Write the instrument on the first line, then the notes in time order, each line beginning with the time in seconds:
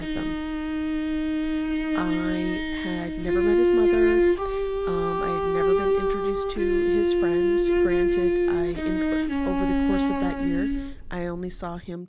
viola
0.00 D#4
3.27 F4
4.37 G4
6.57 F4
8.76 D#4
9.28 C#4